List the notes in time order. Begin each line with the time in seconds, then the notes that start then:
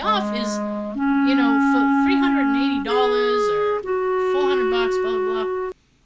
0.00 G#3
0.95 C#4
2.85 G#4
3.83 F#4